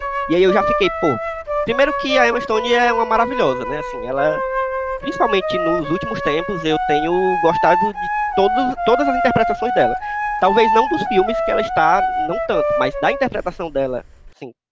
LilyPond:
\new Staff \with { instrumentName = "flute" } { \time 4/4 \tempo 4 = 144 cis''4 d''4 e''4. d''8 | cis''4 d''8 cis''8 b'2~ | b'2 c''2 | cis''4 dis''4 cis''2 |
fis''4 gis''4 a''4 gis''4 | fis''4 f''2 fis''4 | gis''4 a''4 gis''8 fis''8 e''4 | fis''4. e''8 d''4 cis''4 | }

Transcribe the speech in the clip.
E aí eu já fiquei, pô. Primeiro que a Emma Stone é uma maravilhosa, né? Assim, ela. Principalmente nos últimos tempos, eu tenho gostado de todos, todas as interpretações dela. Talvez não dos filmes que ela está, não tanto, mas da interpretação dela, assim,